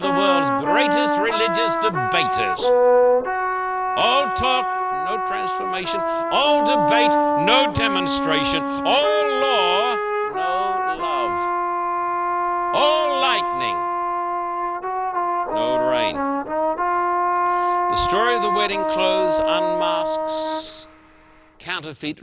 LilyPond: \new Staff \with { instrumentName = "trombone" } { \time 4/4 \tempo 4 = 93 cis'4 d'4 e'4 fis'4 | b4 fis'2.~ | fis'4 e'4 d'2 | cis'2 gis'2 |
fis'4 f'2.~ | f'2. fis'8 f'8 | dis'4 cis'8 dis'8 f'2~ | f'4 dis'2. | }